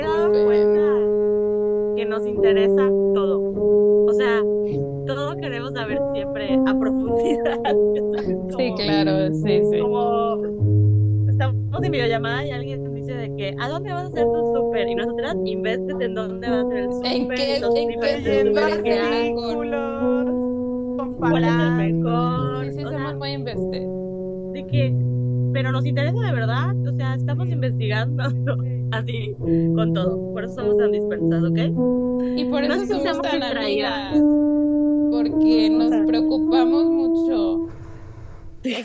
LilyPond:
\new Staff \with { instrumentName = "tuba" } { \time 4/4 \tempo 4 = 51 gis2 g4 gis4 | cis4 cis'8 c'8 ais8 gis8 fis8 dis8 | gis4 gis,4 cis2 | ais4 fis4 b4 ais8 gis8 |
ais4 b4 e4 cis4 | fis4 b,2.~ | b,4 e8 fis8 gis8 e8 b4 | cis'4 d'4 dis'4 e'4 | }